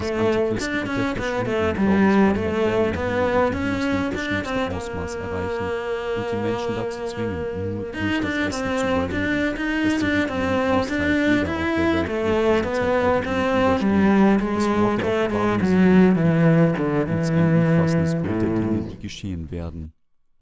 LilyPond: \new Staff \with { instrumentName = "cello" } { \time 4/4 \tempo 4 = 102 a4 d'8 cis'8 b8 a8 g4 | a4 b4 cis'4 d'8 c'8 | ais1~ | ais4. dis'8 d'8 c'4 d'8~ |
d'16 dis'8. d'8 c'4 d'4 e'8~ | e'8 a4 b4 c'4 g8~ | g8 gis4 a8 gis8 fis4 e8~ | e8 d8 e2 a,4 | }